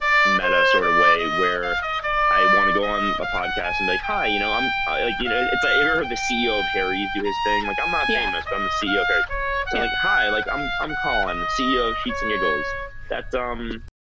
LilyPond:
\new Staff \with { instrumentName = "oboe" } { \time 4/4 \tempo 4 = 149 d''4 c''4 d''4 dis''4 | f''8 dis''8 d''2 dis''4 | f''8 fis''8 gis''4 g''2~ | g''4 f''2 g''4~ |
g''2 ais''4 gis''4~ | gis''4 dis''4 f''4 cis''4 | fis''2 f''4 fis''4 | dis''2 cis''2 | }